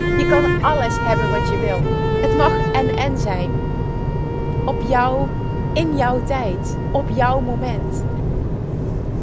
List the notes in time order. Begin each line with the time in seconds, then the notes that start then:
0.00 F4
0.61 A#4
1.83 A4
3.04 A#4